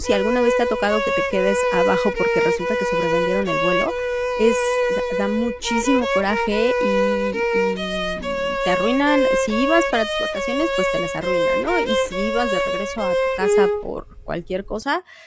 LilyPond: \new Staff \with { instrumentName = "violin" } { \time 4/4 \tempo 4 = 139 b'2 cis''4 b'4~ | b'4 ais'4 b'2 | cis''4 b'2.~ | b'4 ais'8 b'8 cis''8 ais'8 b'4~ |
b'4 ais'4 dis''4 cis''4~ | cis''4 c''4 cis''4 dis''4 | cis''2 c''4 ais'8 c''8 | cis''2 c''4 gis'4 | }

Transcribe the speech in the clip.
Si alguna vez te ha tocado que te quedes abajo porque resulta que sobrevendieron el vuelo, es da, muchísimo coraje y, te arruinan. Si ibas para tus vacaciones, pues te las arruinan, ¿no? Y si ibas de regreso a tu casa por cualquier cosa,